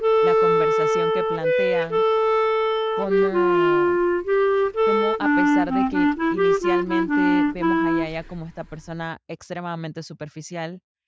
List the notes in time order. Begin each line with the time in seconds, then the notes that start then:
0.00 A4
1.40 B4
1.90 A4
3.07 G4
3.31 F4
4.24 G4
4.74 A4
5.19 D4
5.66 C4
5.90 D4
6.16 E4
6.35 G4
6.60 F4
6.86 E4
7.05 D4
7.58 E4